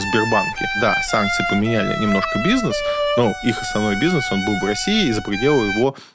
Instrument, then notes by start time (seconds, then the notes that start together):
violin
0.00 A5
0.55 G5
1.07 F5
1.64 E5
2.69 D5
3.22 F#5
5.31 G5